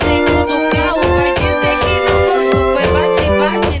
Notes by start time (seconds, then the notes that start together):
0.00 D4 F4 A#4 F5
0.46 D#4 G5
0.70 D4
0.94 F4 C5 A5
1.37 B3 D4 D5 G5
1.85 G4 F5
2.32 C4 C5 E5
2.77 F3 A4 D5
3.24 G3 G4 B4
3.49 F4 A4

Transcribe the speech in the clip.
dentro do carro, vai dizer que não gostou. Foi bate-bate